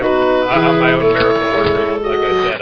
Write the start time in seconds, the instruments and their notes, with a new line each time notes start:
0.00 tuba B3, horn D#4, clarinet F#4, oboe B4
0.50 tuba E3, horn E4, clarinet G#4
0.98 tuba A3, clarinet A4, oboe C#5
1.53 tuba G#3
2.02 horn F#4, oboe D#5
2.28 tuba F#3